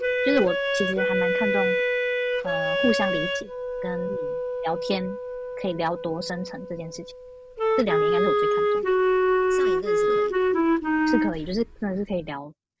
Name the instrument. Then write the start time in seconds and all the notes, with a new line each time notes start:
clarinet
0.00 B4
0.46 C#5
0.96 B4
2.44 C#5
3.42 B4
7.57 A4
7.87 G#4
8.83 F#4
9.82 G#4
10.30 F#4
10.53 E4
10.81 D#4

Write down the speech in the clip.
就是我其实还蛮看重，呃，互相理解跟聊天可以聊多深层这件事情。这两年应该是我最看重的。上一任是可以的，是可以，就是真的是可以聊